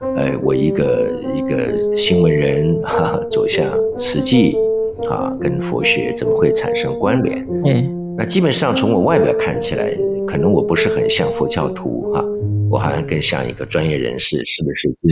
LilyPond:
\new Staff \with { instrumentName = "tuba" } { \time 4/4 \tempo 4 = 145 c'4 g4 b4 c'4 | gis4 a2 ais4 | a8 g8 a8 b8 c'8 ais8 a4 | ais8 c'8 f4 ais4 a4 |
ais4 c'4 f2~ | f4 c'4 a4 ais8 gis8 | g4 gis4 a4 ais4 | fis4 gis4 gis,4 cis4 | }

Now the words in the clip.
呃，我一个一个新闻人哈走向实际啊，跟佛学怎么会产生关联？嗯。那基本上从我外表看起来，可能我不是很像佛教徒哈。我好像更像一个专业人士，是不是？